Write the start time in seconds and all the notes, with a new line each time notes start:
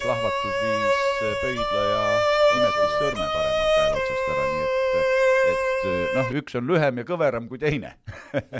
0.00 C#5
1.56 D5
3.16 D#5
3.94 C5